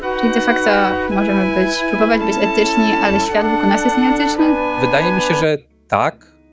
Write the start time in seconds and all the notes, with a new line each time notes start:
0.00 D#4 F#4 B4 F#5
1.10 E4 G#5
2.18 C#4 A4 A5
3.27 D4 F#5
4.35 B3 B4 G#5